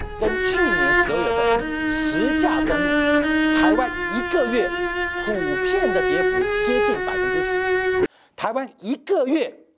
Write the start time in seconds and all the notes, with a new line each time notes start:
0.00 G#4
0.27 F#4
0.53 F4
1.07 A#3
1.59 D#4
2.69 D4
3.23 D#4
3.74 F4
5.35 F#4
6.41 G#4
6.95 F#4